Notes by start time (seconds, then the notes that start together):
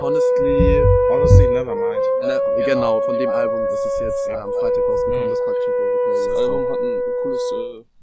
0.00 B4
1.67 A#4
1.93 C5
2.21 C#5
4.44 B4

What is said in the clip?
honestly, Honestly, never mind. ne, genau, von dem Album ist es jetzt äh, am Freitag rausgekommen. Das packe ich auf eure Playlist. Das Album hat ein cooles äh,